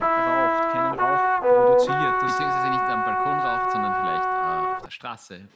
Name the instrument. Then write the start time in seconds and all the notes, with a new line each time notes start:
trombone
0.00 E4
0.98 F#4
1.42 B3
1.86 F#4